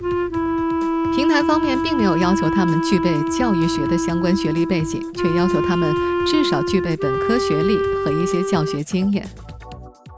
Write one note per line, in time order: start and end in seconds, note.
0.00 0.29 F4
0.29 5.14 E4
5.14 6.96 F4
6.97 8.79 G4